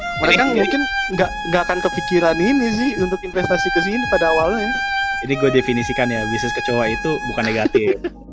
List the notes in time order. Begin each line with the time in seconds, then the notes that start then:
0.00 F5
0.57 G5
1.12 G#5
3.36 G5
3.91 G#5
4.43 G5
5.32 D#5
5.58 G#5